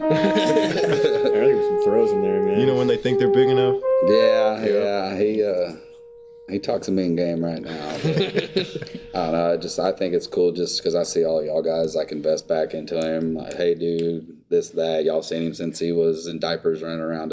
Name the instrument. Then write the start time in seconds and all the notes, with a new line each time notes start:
horn
0.00 D#4
0.76 G#4
3.06 G4
3.81 C5
4.56 A#4